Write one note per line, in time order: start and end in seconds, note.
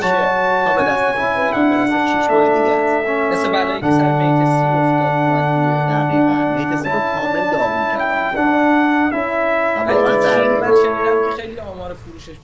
0.00 0.77 F#3
0.00 1.15 F#4
0.00 1.33 C#5
0.00 0.78 A5
0.78 1.54 C#4
0.78 1.52 G#5
1.16 1.89 E4
1.34 1.53 B4
1.52 2.27 D4
1.52 9.88 A4
1.52 2.28 F#5
1.89 3.03 D4
2.27 3.79 A3
2.27 3.80 E5
3.06 3.81 C#4
3.81 6.09 D3
3.81 6.84 D4
3.81 6.84 F#5
6.09 6.81 D4
6.81 8.33 C#4
6.81 7.21 E4
6.81 7.97 A5
7.21 7.58 D4
7.58 8.34 E4
7.99 8.35 G5
8.35 9.11 D4
8.35 9.12 D4
8.35 9.11 F#5
9.11 9.86 C#4
9.11 11.40 E4
9.11 9.87 E5
9.86 10.62 G#3
9.86 10.64 B4
9.86 10.63 D5
10.64 11.42 A3
10.64 11.40 A4
10.64 11.41 C#5